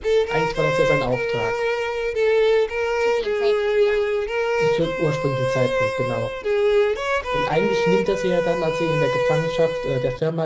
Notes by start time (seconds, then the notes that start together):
0.03 A4
0.26 A#4
0.54 C5
1.11 A#4
2.14 A4
2.69 A#4
3.23 G#4
4.27 A#4
4.82 C5
6.43 G#4
6.95 C#5
7.23 B4
7.50 A#4
8.04 B4